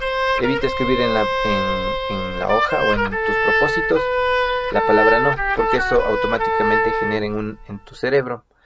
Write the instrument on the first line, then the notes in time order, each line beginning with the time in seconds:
oboe
0.00 C5
0.43 A#4
0.60 C5
2.48 D5
2.68 C5
2.96 A#4
3.11 A4
3.94 B4
4.74 A4
5.36 G4
5.57 A4
5.77 F#4
5.98 B4
6.38 A4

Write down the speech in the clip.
Evita escribir en la, en, la, hoja o en tus propósitos la palabra no, porque eso automáticamente genera en, en tu cerebro